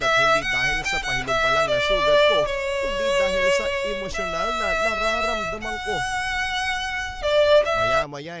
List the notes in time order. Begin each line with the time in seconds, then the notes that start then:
0.01 E5
0.41 F#5
0.84 G5
1.03 F#5
1.27 E5
1.67 D5
2.46 C#5
4.13 E5
5.61 F#5
7.22 D5
7.65 E5